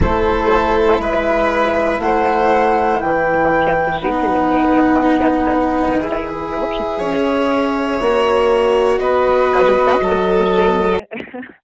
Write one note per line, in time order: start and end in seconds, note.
0.00 0.99 A3
0.00 4.01 E4
0.00 1.00 A4
0.00 1.01 C5
0.99 1.99 G#3
0.99 2.00 B4
0.99 2.00 E5
1.99 2.99 A3
1.99 3.02 C5
1.99 3.00 F#5
3.00 4.00 E3
3.00 6.98 B4
3.00 4.00 G5
4.00 6.00 B3
4.00 6.00 D#4
4.00 5.98 F#5
5.98 7.00 E4
5.98 8.00 G#4
5.98 8.98 E5
6.98 8.00 C#4
6.98 8.98 C#5
8.00 8.99 A#3
8.00 10.99 F#4
8.98 9.99 B3
8.98 10.00 B4
8.98 10.98 D#5
10.01 10.99 F#3
10.01 10.99 A4